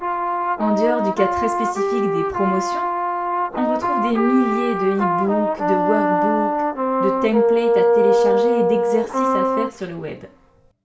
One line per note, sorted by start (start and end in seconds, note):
0.00 0.58 F4
0.58 1.16 D#4
1.16 1.75 F4
1.75 2.33 G4
2.33 3.51 F4
3.55 3.82 D#4
3.82 4.11 F4
4.15 4.99 G4
4.99 5.28 F4
5.28 5.57 D#4
5.58 6.75 D4
6.75 7.31 C4
7.31 9.07 A#3
9.12 9.71 C4